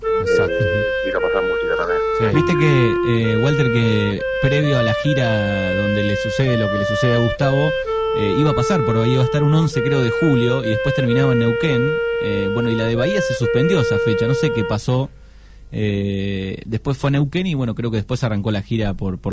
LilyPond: \new Staff \with { instrumentName = "clarinet" } { \time 4/4 \tempo 4 = 130 a'8 ais'8 c''4. ais'4. | a'4 f'2 ais'4~ | ais'4 c''4 d''4 c''4~ | c''2 d''2 |
c''4 a'2.~ | a'4 ais'2 c''4 | ais'1 | c''4 ais'2. | }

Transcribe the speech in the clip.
Exacto. Eh, ir a pasar música también. Sí. Viste que, eh, Walter, que previo a la gira donde le sucede lo que le sucede a Gustavo, eh, iba a pasar por ahí, iba a estar un 11 creo de julio y después terminaba en Neuquén. Eh, bueno, y la de Bahía se suspendió esa fecha, no sé qué pasó. Eh, después fue a Neuquén y bueno, creo que después arrancó la gira por, por